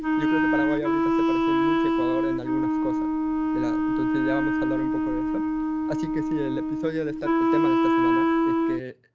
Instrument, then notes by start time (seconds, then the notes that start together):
clarinet
0.00 D#4
0.81 E4
2.40 D#4
7.23 E4